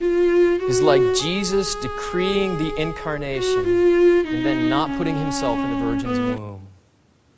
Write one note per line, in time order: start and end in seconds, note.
0.00 0.59 F4
0.59 1.19 F#4
1.19 3.31 G#4
3.35 3.64 F#4
3.64 4.24 F4
4.24 4.85 D#4
4.85 6.04 C#4
6.04 6.35 B3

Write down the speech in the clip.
is like Jesus decreeing the incarnation and then not putting himself in the virgin's womb.